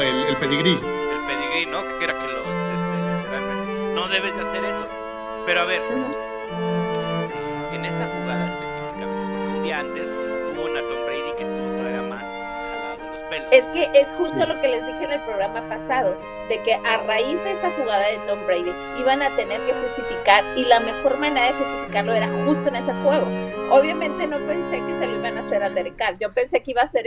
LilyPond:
<<
  \new Staff \with { instrumentName = "violin" } { \time 4/4 \tempo 4 = 74 e''4 f''4 e''4 d''4~ | d''4 e''4 cis''2 | d''4 f''2 ais'4 | c''4 d''4 dis''4 f''4 |
g''1 | dis''2. f''4 | fis''4 gis''4 f''4 cis''4 | dis''2 cis''2 | }
  \new Staff \with { instrumentName = "violin" } { \time 4/4 c''8 b'8 a'8 b'8 c''2 | b'8 a'8 b'4 a'2~ | a'2. ais'4 | f'2 dis'4 ais'4~ |
ais'1 | c''2. cis''4~ | cis''4 dis''4 cis''4 gis'4 | ais'4 gis'8 fis'8 f'2 | }
  \new Staff \with { instrumentName = "trombone" } { \time 4/4 a'8 g'8 f'4 g'4 a'4 | g'4 e'2. | a4 d'2. | c'4 ais2 d'4 |
dis'1~ | dis'4 gis'2. | ais'4 gis'2 cis'4~ | cis'4 c'4 gis2 | }
  \new Staff \with { instrumentName = "cello" } { \time 4/4 a4 d'4 c'4 f4 | g4 gis4 a2 | f8 e8 d8 e8 f8 d8 g4 | a4 ais4 g4 ais4 |
dis'2. dis4 | gis2. cis'4 | c'8 ais8 c'4 cis'4 f4 | fis4 gis4 cis2 | }
>>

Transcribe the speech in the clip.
el, el pedigrí. El pedigrí, ¿no? Que era que los, este, literalmente, no debes de hacer eso. Pero a ver, este, en esa jugada específicamente, porque un día antes hubo una Tom Brady que estuvo todavía más jalada de los pelos. Es que es justo lo que les dije en el programa pasado, de que a raíz de esa jugada de Tom Brady iban a tener que justificar y la mejor manera de justificarlo era justo en ese juego. Obviamente no pensé que se lo iban a hacer a Derek Carr, yo pensé que iba a ser